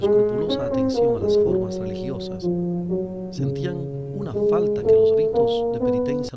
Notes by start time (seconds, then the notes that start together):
0.01 G#3
0.48 C#4
0.70 C4
0.94 A#3
1.21 G#3
1.47 F#3
2.42 F3
2.89 F#3
3.37 C#3
4.34 G#3
4.84 A3
5.33 A#3
5.80 B3